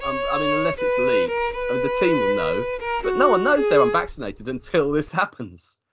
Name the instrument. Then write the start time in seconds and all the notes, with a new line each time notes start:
violin
0.00 C#5
0.77 B4
1.27 A#4
1.52 B4
2.80 A#4
3.03 F#4
3.55 G#4